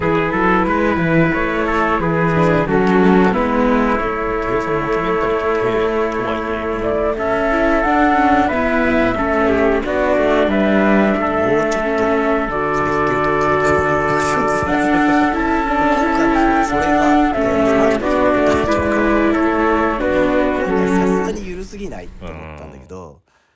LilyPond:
<<
  \new Staff \with { instrumentName = "flute" } { \time 4/4 \tempo 4 = 90 b'2 cis''4 b'4 | a'4 b'4 cis''2~ | cis''2~ cis''16 d''8 e''4 fis''16~ | fis''8. e''2 d''4 e''16~ |
e''2~ e''8. d''4~ d''16~ | d''2 fis''4 a''4~ | a''8 g''8 fis''4 e''4 d''4~ | d''4 cis''4 b'4 a'4 | }
  \new Staff \with { instrumentName = "trumpet" } { \time 4/4 gis'8 a'8 b'4. a'8 gis'4 | fis'4 e'2.~ | e'2~ e'8. a'4~ a'16~ | a'8. b'4 a'8 g'8 fis'4 b'16~ |
b'8. a'2.~ a'16~ | a'1~ | a'2~ a'8 g'8 fis'4 | b'4 a'4 fis'2 | }
  \new Staff \with { instrumentName = "viola" } { \time 4/4 e'2.~ e'8 d'8 | cis'4 b4 a2~ | a2.~ a16 e'8 d'16~ | d'16 cis'8 b4 cis'4 d'4~ d'16~ |
d'4.~ d'16 cis'4 fis'4~ fis'16~ | fis'2 d'4 e'8 d'8 | e'4 d'4 cis'4 d'4 | e'2 d'4 cis'4 | }
  \new Staff \with { instrumentName = "cello" } { \time 4/4 e8 fis8 gis8 e8 a4 e4 | fis4 gis4 a2~ | a2~ a8. cis'4 d'16~ | d'8. e'4 a4 b8 a8 g16~ |
g8. a2 d4~ d16~ | d2 d'4 cis'4~ | cis'4 d'4 a4 b8 a8 | gis4 a4 b4 fis4 | }
>>